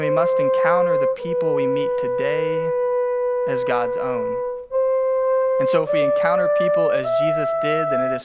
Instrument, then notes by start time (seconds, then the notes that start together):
horn
0.00 C5
1.18 B4
4.70 C5
5.86 D5
7.03 E5